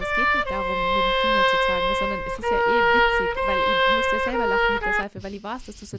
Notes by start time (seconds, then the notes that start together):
0.00 D5
0.45 C5
2.42 A#4
3.35 C5
4.32 A#4
4.81 G#4